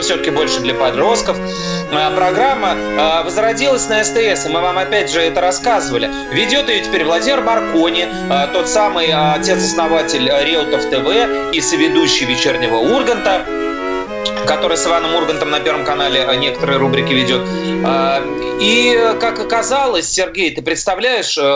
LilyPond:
<<
  \new Staff \with { instrumentName = "violin" } { \time 4/4 \tempo 4 = 96 cis''2. fis''4~ | fis''4 f''2.~ | f''4 fis''8 gis''2 e''8~ | e''8 fis''2 gis''4.~ |
gis''8 fis''4 e''4 a''4 gis''8~ | gis''8 fis''4 e''4 dis''4 e''8~ | e''8 fis''8 e''8 dis''4 cis''4.~ | cis''8 b'2.~ b'8 | }
  \new Staff \with { instrumentName = "violin" } { \time 4/4 gis'4 ais'8 c''8 cis''2 | c''4 gis'2.~ | gis'2~ gis'8 cis''4.~ | cis''4. b'4. a'8 b'8~ |
b'4 a'8 gis'4 fis'4 b'8~ | b'8 cis''8 dis''8 gis'8 ais'8 c''4 cis''8~ | cis''4. b'2 ais'8~ | ais'4 fis'2. | }
  \new Staff \with { instrumentName = "viola" } { \time 4/4 f'2 ais'4 fis'4 | dis'4 cis'2.~ | cis'2 dis'8 e'4.~ | e'4. dis'4 e'4.~ |
e'8 dis'4 cis'4 fis'4 e'8~ | e'4 dis'8 e'8 fis'8 gis'4.~ | gis'8 fis'2 gis'4 fis'8 | e'4 dis'2. | }
  \new Staff \with { instrumentName = "cello" } { \time 4/4 cis'8 c'8 ais8 gis8 fis8 f8 dis4 | gis4 cis2.~ | cis4 cis'4 b8 a4. | gis8 a8 fis8 b4 e8 fis8 gis8 |
a8 b4 cis'4 dis'4 e'8~ | e'8 ais8 c'8 cis'4 gis4 cis'8 | b8 ais4 b4 e4 fis8~ | fis4 b,2. | }
>>